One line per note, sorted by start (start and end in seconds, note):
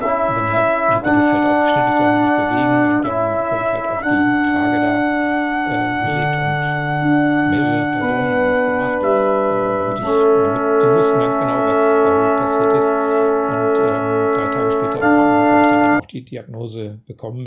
0.00 1.01 C#4
0.00 1.04 E4
0.00 7.99 A4
0.00 1.00 E5
1.02 3.02 D4
1.02 3.04 D4
1.02 3.03 F#5
3.02 4.01 C#4
3.02 4.01 E4
3.02 4.02 E5
4.01 6.01 D4
4.01 10.01 D4
4.01 9.02 F#5
6.04 7.01 D3
7.01 8.01 D4
7.99 9.01 B3
7.99 9.99 B4
9.01 10.01 G3
9.01 15.00 E5
10.02 15.02 A3
10.02 15.00 C#4
10.02 16.00 A4
15.00 16.00 D4
15.00 16.00 F5